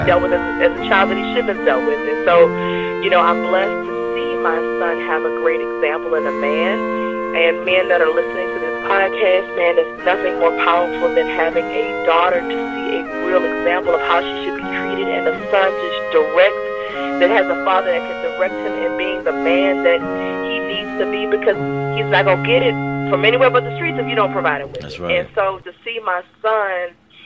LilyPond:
<<
  \new Staff \with { instrumentName = "trumpet" } { \time 4/4 \tempo 4 = 78 ais'4 f''4 d''4 c''4 | f''4 d''2. | c''2 d''2~ | d''4 dis''8 f''8 fis''4 f''4 |
fis''4 dis''4 f''8 fis''16 gis''16 fis''8 f''8 | dis''2 f''4 fis''4~ | fis''4 f''4 dis''2 | f''1 | }
  \new Staff \with { instrumentName = "horn" } { \time 4/4 f'2 ais'4 a'4 | c''4 ais'2. | c''2 ais'2~ | ais'4 gis'4 ais'4 b'4 |
ais'4 gis'2 ais'4 | c''2 cis''2 | c''4 gis'4 ais'4 gis'4~ | gis'1 | }
  \new Staff \with { instrumentName = "clarinet" } { \time 4/4 d'4 c'4 d'8 dis'8 f'4~ | f'1~ | f'1~ | f'4 dis'2. |
cis'4 dis'4 cis'2 | gis'2. ais'4 | dis'4 cis'2 c'4 | cis'2. c'4 | }
  \new Staff \with { instrumentName = "double bass" } { \time 4/4 ais4 a4 ais4 f4 | a4 ais2. | a2 ais2~ | ais4 b4 ais4 gis4 |
ais4 c'4 cis'4 fis4 | gis2 cis'4 ais4 | gis4 cis'4 fis4 gis4 | cis1 | }
>>